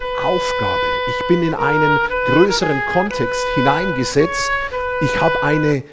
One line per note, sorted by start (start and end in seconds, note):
0.00 1.54 B4
1.57 2.09 A#4
2.09 2.48 B4
2.49 2.59 A#4
2.59 3.10 G#4
3.10 4.14 B4
4.18 4.70 C#5
4.71 5.75 B4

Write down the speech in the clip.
Aufgabe. Ich bin in einen größeren Kontext hineingesetzt. Ich habe eine